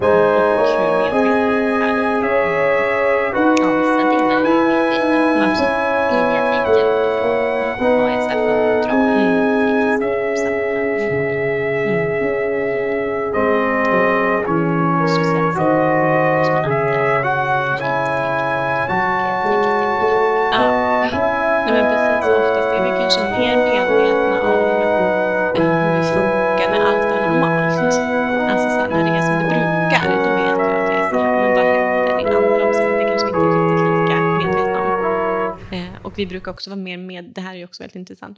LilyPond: <<
  \new Staff \with { instrumentName = "trumpet" } { \time 4/4 \tempo 4 = 54 gis''2 e''4 fis''4 | gis''2 fis''2 | gis''4 e''2. | dis''4 cis''4 dis''4 e''8 fis''8 |
gis''4 a''2 gis''4 | fis''2. gis''4~ | gis''4 fis''4 gis''4 fis''8 e''8 | dis''4 e''4 cis''2 | }
  \new Staff \with { instrumentName = "horn" } { \time 4/4 c''8 cis''8 dis''4 cis''4 b'4~ | b'4 cis''2 b'8 a'8 | gis'1~ | gis'4. ais'8 c''4 cis''4~ |
cis''2~ cis''8 dis''8 e''8 dis''8 | cis''4 b'2.~ | b'2. ais'4 | b'2. ais'4 | }
  \new Staff \with { instrumentName = "trombone" } { \time 4/4 dis'4 gis'2 fis'4 | e'2. dis'4~ | dis'4 cis'2. | c'4 cis'4 fis'4 gis'8 fis'8 |
e'4 fis'2 e'4~ | e'4 dis'8 cis'8 dis'4 e'4~ | e'4. dis'8 e'8 dis'8 cis'4 | fis'4 e'4 gis'4 fis'8 e'8 | }
  \new Staff \with { instrumentName = "tuba" } { \time 4/4 gis8 ais8 c'4 cis'4 dis'4 | e'8 dis'8 cis'8 b8 a8 ais8 b4 | c'4 cis'4 cis4 cis'4 | gis8 fis8 e4 dis4 cis4~ |
cis4 fis8 gis8 a8 b8 cis'8 b8 | a8 fis8 b8 a8 gis8 fis8 e8 fis8 | gis8 e8 b4 e4 fis4 | b4 gis4 e4 fis4 | }
>>